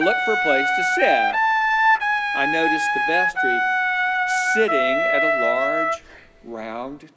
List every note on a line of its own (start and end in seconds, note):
0.00 0.98 F#5
0.98 1.32 G5
1.32 1.99 A5
2.00 3.33 G#5
3.35 4.67 F#5
4.67 6.00 E5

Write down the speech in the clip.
looked for a place to sit. I noticed the vestry sitting at a large round